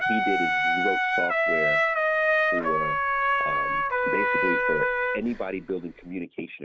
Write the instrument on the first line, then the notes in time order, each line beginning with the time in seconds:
trumpet
0.00 F#5
1.29 E5
1.94 D#5
2.64 C#5
3.90 B4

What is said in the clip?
he did is he wrote software for um, basically for anybody building communication